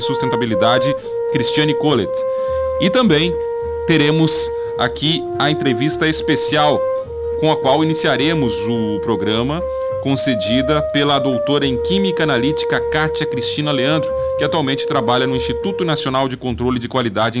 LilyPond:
\new Staff \with { instrumentName = "horn" } { \time 4/4 \tempo 4 = 119 ais'4 c''4 ais'2 | c''2 ais'2~ | ais'2 f'2 | ais'4 c''4 ais'2~ |
ais'2. c''4 | dis''2 d''4 ais'4~ | ais'2. c''4~ | c''4 ais'2. | }